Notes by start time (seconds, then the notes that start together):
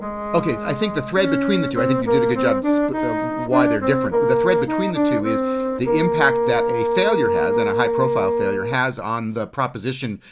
0.00 G#3
1.15 C#4
1.74 C4
2.05 A#3
2.34 C4
2.62 D4
2.92 D#4
3.50 D4
3.80 C4
4.10 A#3
4.66 D#4
4.93 D4
5.22 C4
5.84 A#3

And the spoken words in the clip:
Okay, I think the thread between the two, I think you did a good job sp- uh, why they're different. The thread between the two is the impact that a failure has and a high profile failure has on the proposition